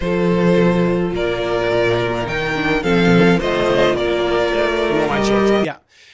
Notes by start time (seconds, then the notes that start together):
0.00 F3 F4 A4 C5
1.13 A#3 A#4 D5
1.70 A#2
2.23 D#3 D#4 G5
2.55 D4
2.82 F3 C4 A4 F5
3.39 A3 F4 C5 D#5
3.95 A#3 A#4 D5
4.54 A3
5.09 G3 G4 D#5